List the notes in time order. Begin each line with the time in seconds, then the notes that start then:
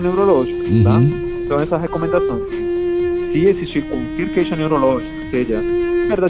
0.00 F4
1.86 G4
2.48 F4
3.71 D#4
5.52 F4